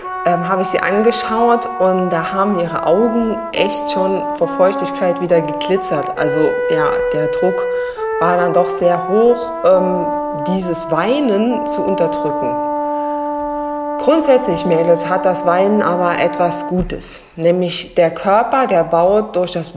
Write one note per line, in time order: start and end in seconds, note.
0.00 2.65 F#4
2.66 3.53 E4
3.53 4.39 D4
4.39 5.27 C#4
5.32 5.74 D4
5.74 6.16 F#4
6.16 7.93 B4
7.96 8.37 A4
8.37 8.81 G4
8.82 9.26 F#4
9.28 9.71 E4
9.71 10.60 D4
10.60 11.47 E4
11.47 16.76 D4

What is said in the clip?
ähm, habe ich sie angeschaut und da haben ihre Augen echt schon vor Feuchtigkeit wieder geglitzert. Also ja, der Druck war dann doch sehr hoch, ähm, dieses Weinen zu unterdrücken. Grundsätzlich, Mädels, hat das Weinen aber etwas Gutes, nämlich der Körper, der baut durch das